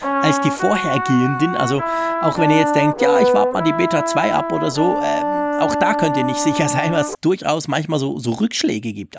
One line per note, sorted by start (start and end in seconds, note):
0.02 0.58 C#4
0.58 1.77 F#4
1.78 2.36 E4
2.36 2.95 D4
2.98 3.56 B3
3.56 4.74 E4
4.74 7.12 D4